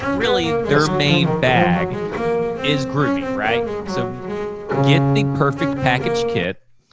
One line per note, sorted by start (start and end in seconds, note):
0.00 0.20 C#4
0.22 0.43 B3
0.43 0.64 A#3
0.64 0.85 G#3
0.86 1.07 F#3
1.07 1.24 F3
1.24 1.46 D#3
1.53 1.73 F3
1.73 1.92 F#3
1.92 2.13 G#3
2.15 2.57 A#3
2.57 2.99 C4
3.01 3.20 C#4
3.20 3.42 C4
3.45 3.65 A#3
3.65 3.86 G#3
3.86 4.28 F#3
4.28 4.70 G#3
4.73 5.56 C#3
5.56 5.76 C#4
5.76 5.98 C4
6.01 6.43 A#3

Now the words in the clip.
really their main bag is grooming, right? So get the perfect package kit.